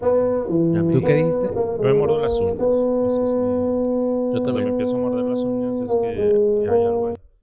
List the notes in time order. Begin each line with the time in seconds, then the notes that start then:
0.01 B3
0.48 E3
1.02 B3
1.55 A#3
1.78 G#3
2.04 A#3
2.58 B3
5.88 A#3
6.16 G#3
6.68 A#3